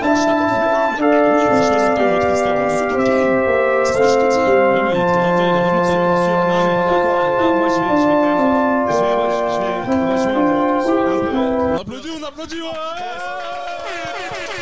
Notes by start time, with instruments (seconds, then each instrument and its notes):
0.00 tuba D4, trombone E4, horn E5, trumpet A5
0.48 tuba C#4
0.97 tuba D4, trombone A4, horn D5, trumpet F5
1.50 tuba C4
1.97 tuba B3, trombone G4
2.93 tuba C4, horn C5, trumpet E5
3.46 tuba A#3
3.94 tuba A3, trombone C4, trumpet F5
4.45 tuba G3
4.92 tuba F3, trombone F4, trumpet A5
6.89 tuba F4
7.39 tuba E4
7.87 tuba D4, horn D5
8.37 tuba C4
8.86 tuba A#3, trumpet G5
9.86 tuba C4, trombone E4, horn C5
10.33 tuba D4, trombone F4
10.84 tuba E4, trombone G4
11.30 tuba C4, trombone E4, horn B4